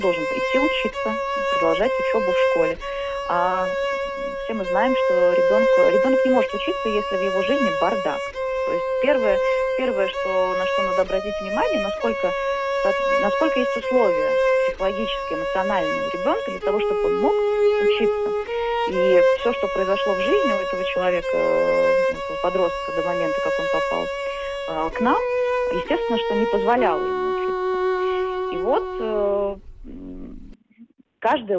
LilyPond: \new Staff \with { instrumentName = "violin" } { \time 4/4 \tempo 4 = 65 c''4 cis''4 c''4 cis''4~ | cis''4 c''2 cis''4~ | cis''4 c''2 cis''4 | dis''4 cis''2 c''4 |
cis''2 gis'2 | ais'8 c''8 cis''2 c''4 | cis''2. b'4 | ais'4 fis'2. | }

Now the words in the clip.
должен идти учиться, продолжать учебу в школе. А все мы знаем, что ребенок, ребенок не может учиться, если в его жизни бардак. То есть первое, первое что, на что надо обратить внимание, насколько, насколько есть условия психологические, эмоциональные у ребенка для того, чтобы он мог учиться. И все, что произошло в жизни у этого человека, у этого подростка до момента, как он попал э, к нам, естественно, что не позволяло ему учиться. И вот э, каждое